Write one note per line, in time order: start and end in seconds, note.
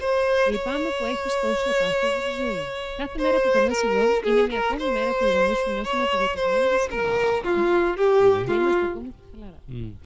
0.00 0.52 C5
0.52 3.17 C#5
3.18 3.69 C5
3.69 4.22 A#4
4.23 4.49 G#4
4.50 4.76 A#4
4.79 5.84 C5
5.84 6.36 C#5
6.36 6.89 C5
6.90 7.43 A#4
7.44 7.96 F4
7.96 8.47 G4
8.47 9.00 F4